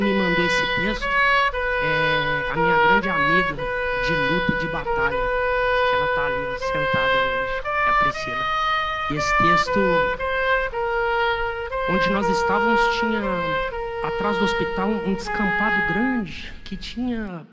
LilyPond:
\new Staff \with { instrumentName = "oboe" } { \time 4/4 \tempo 4 = 118 b'2 cis''4 b'4~ | b'4 ais'4 cis''4 b'4~ | b'4. ais'8 b'2~ | b'4 c''2 d''4 |
dis''2 d''4 b'4 | c''4 ais'2 c''4 | ais'2 c''4 ais'4~ | ais'2 gis'2 | }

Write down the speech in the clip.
me mandou esse texto é a minha grande amiga de luta, de batalha, que ela está ali sentada hoje, é a Priscila. E esse texto, onde nós estávamos, tinha atrás do hospital um descampado grande, que tinha